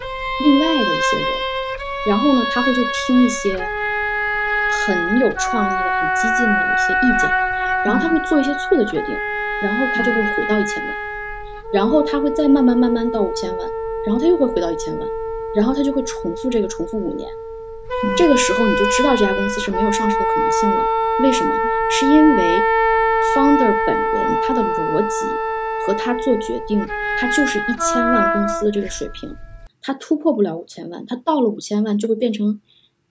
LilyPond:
\new Staff \with { instrumentName = "oboe" } { \time 4/4 \tempo 4 = 67 c''2 cis''2 | gis'2 fis'2~ | fis'2 gis'2~ | gis'4 a'2.~ |
a'1 | b'2 a'2~ | a'1~ | a'2 gis'4 e'4 | }